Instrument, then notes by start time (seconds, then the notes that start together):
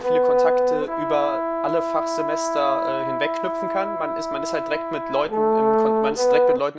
trombone
0.00 B3
0.86 E4
5.28 A3
6.15 B3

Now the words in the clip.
viele Kontakte über alle Fachsemester äh, hinweg knüpfen kann. Man ist, man ist halt direkt mit Leuten im Kon man ist direkt mit Leuten